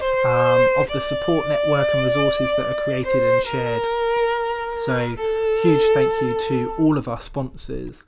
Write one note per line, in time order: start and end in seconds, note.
0.00 0.86 C5
0.88 3.02 D5
3.04 3.44 C5
3.44 5.15 A#4
5.15 6.87 A4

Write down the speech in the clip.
um, of the support network and resources that are created and shared. So, huge thank you to all of our sponsors.